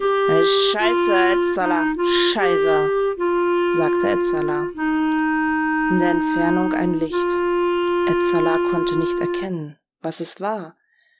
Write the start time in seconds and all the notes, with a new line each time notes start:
0.00 G4
0.79 F4
1.59 D#4
1.95 F4
2.37 G4
3.16 F4
4.74 D#4
7.09 F4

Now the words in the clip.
Scheiße, Etzala, Scheiße, sagte Etzala. In der Entfernung ein Licht. Etzala konnte nicht erkennen, was es war.